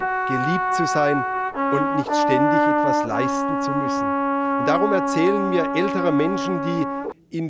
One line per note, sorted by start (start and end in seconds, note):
0.00 1.54 F#4
1.54 2.05 C#4
2.08 3.08 D4
3.08 7.09 C#4